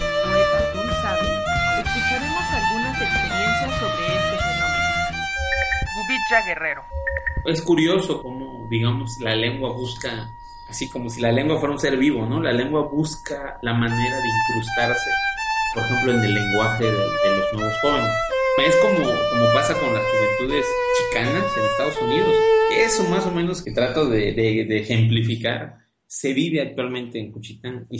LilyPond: \new Staff \with { instrumentName = "violin" } { \time 4/4 \tempo 4 = 82 d''4 dis''4 f''8 g''8 a''4 | g''8 f''8 dis''4 f''4 g''4 | a''4 ais''2.~ | ais''1~ |
ais''2. a''4 | g''4 a''8 g''8 fis''4 d''4 | e''4 c''4 d''4 c''4 | b'4 cis''4 a'2 | }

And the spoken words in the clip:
poeta Turisabi, escucharemos algunas experiencias sobre este fenómeno. Gubilla Guerrero. Es curioso cómo, digamos, la lengua busca así como si la lengua fuera un ser vivo, ¿no? La lengua busca la manera de incrustarse, por ejemplo, en el lenguaje de, los nuevos jóvenes. Es como, como pasa con las juventudes chicanas en Estados Unidos. Eso más o menos que trato de, de ejemplificar se vive actualmente en Cuchitán y